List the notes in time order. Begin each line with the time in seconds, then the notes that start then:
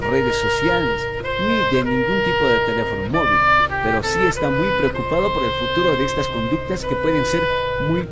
0.01 A#4
1.23 C5
1.84 A#4
3.13 D5
3.69 G4
4.02 A4
4.35 B4
4.93 C5
6.82 B4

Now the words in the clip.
redes sociales ni de ningún tipo de teléfono móvil, pero sí está muy preocupado por el futuro de estas conductas que pueden ser muy